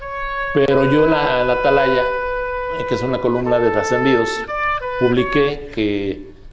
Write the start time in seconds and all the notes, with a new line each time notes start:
0.00 C#5
0.69 B4
3.44 A4
4.47 D5
4.80 B4
5.16 C#5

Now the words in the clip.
Pero yo en la, la Atalaya, eh, que es una columna de trascendidos, publiqué que,